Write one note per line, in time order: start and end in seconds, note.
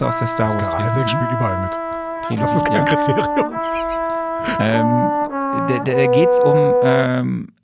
0.00 2.35 E4
2.36 3.51 D4
3.51 4.68 E4
4.72 5.29 D4
5.29 5.88 C#4
5.88 7.06 B3